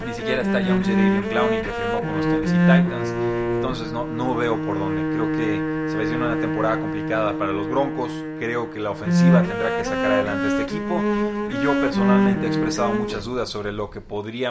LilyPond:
\new Staff \with { instrumentName = "cello" } { \time 4/4 \tempo 4 = 146 ais8 a8 g8 fis8 g4 a4 | ais4 dis4 f4 ais,4~ | ais,4 dis2.~ | dis1~ |
dis1~ | dis2 f4 ais4 | c'4 cis'4 gis2 | cis'4 g4 dis4 gis4 | }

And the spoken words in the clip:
Ni siquiera está ya un Jadavion Clowney que firmó con los Tennessee Titans. Entonces no, no veo por dónde. Creo que se va a una temporada complicada para los Broncos. Creo que la ofensiva tendrá que sacar adelante este equipo. Y yo personalmente he expresado muchas dudas sobre lo que podría